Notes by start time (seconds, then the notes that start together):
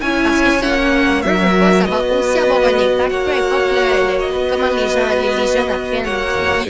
0.00 C#4 E4 C#5 G#5
0.61 A#3 C#4 F#5
1.21 F#3 F#4 A#4 E5
1.85 B3 B4 D#5
3.09 A#3 C#5 F#5
4.19 D#5
4.30 B3 B4
6.03 A#3 C#5 F#5